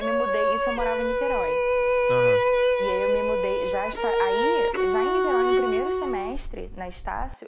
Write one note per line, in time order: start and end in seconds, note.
0.00 0.78 C#5
0.78 3.94 B4
3.95 4.74 A#4
4.75 6.33 F#4